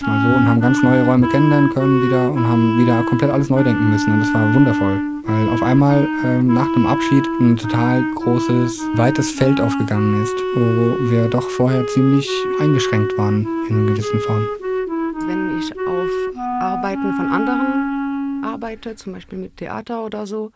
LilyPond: \new Staff \with { instrumentName = "clarinet" } { \time 4/4 \tempo 4 = 103 cis'4 d'4 e'4 fis'4 | e'2 d'2~ | d'4 e'4 dis'4 e'4~ | e'4 dis'4 e'4 dis'4 |
cis'4 fis'2. | gis'4 fis'2 e'8 fis'8 | gis'4 fis'8 e'8 dis'4 fis'4 | b4 cis'2. | }